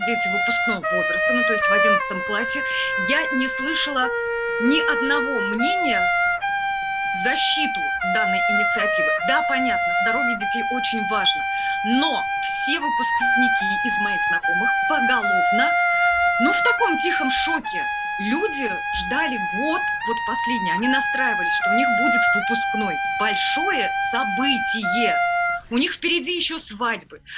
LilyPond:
\new Staff \with { instrumentName = "trumpet" } { \time 4/4 \tempo 4 = 75 f''4 dis''4 d''8 c''4.~ | c''4 ais'2 f''4 | g''2 f''4 dis''8 f''8~ | f''4 g''2. |
ais''8 g''8 gis''4 g''4 f''4~ | f''4 g''4 gis''2~ | gis''4 ais''4 gis''4 f''4 | g''2. f''4 | }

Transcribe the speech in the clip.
дети выпускного возраста, ну то есть в 11 классе. Я не слышала ни одного мнения защиту данной инициативы. Да, понятно, здоровье детей очень важно, но все выпускники из моих знакомых поголовно ну, в таком тихом шоке. Люди ждали год, вот последний, они настраивались, что у них будет выпускной. Большое событие. У них впереди еще свадьбы,